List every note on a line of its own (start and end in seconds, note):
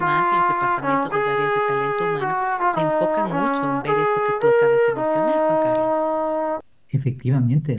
0.00 0.82 F4
0.82 1.09 C#4
1.11 2.20 G#4
2.20 2.60 F#4
2.60 2.74 F4
2.74 3.29 D#4
3.30 3.85 C#4
3.87 4.40 G#4
4.40 4.95 A#4
4.96 6.61 D#4